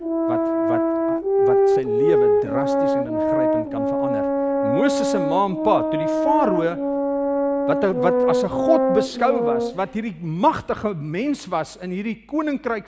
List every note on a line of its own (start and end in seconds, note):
0.00 1.21 E4
1.21 1.82 G4
1.84 2.44 G#4
2.44 3.04 C#4
3.04 3.64 D#4
3.64 5.46 C#4
5.47 6.68 D#4
6.69 7.90 C#4
7.90 8.48 B3
8.48 9.08 C4
9.13 9.74 A#3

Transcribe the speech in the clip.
wat wat wat sy lewe drasties en ingrypend kan verander. Moses se ma en pa, toe die farao wat wat as 'n god beskou was, wat hierdie magtige mens was in hierdie koninkryk